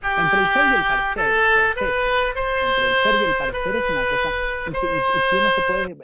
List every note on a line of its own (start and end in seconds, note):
0.02 1.16 G4
1.16 1.75 A4
1.75 2.34 B4
2.35 3.52 C5
3.52 4.70 B4
4.73 5.88 C5